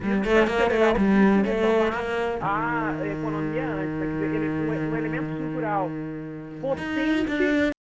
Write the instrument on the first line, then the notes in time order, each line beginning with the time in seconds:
cello
0.02 G3
0.24 A3
0.47 A#3
0.71 A3
0.97 G3
1.44 A3
1.92 A#3
2.42 D#3
6.77 D#4
7.27 D4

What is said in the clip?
vidas para acelerar o ciclo e retomar a economia antes. Né? Quer dizer, um, elemento estrutural potente